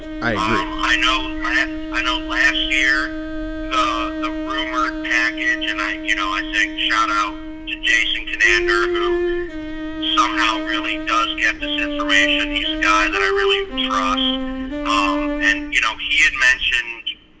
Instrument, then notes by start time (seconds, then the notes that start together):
viola
0.00 D#4
8.43 F4
9.48 D#4
11.59 D4
12.63 D#4
13.12 G4
13.69 C4
14.69 D4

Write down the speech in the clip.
I agree. Um, I know. La- I know. Last year, the the rumored package, and I, you know, I think shout out to Jason Conander who somehow really does get this information. He's a guy that I really trust. Um, and you know, he had mentioned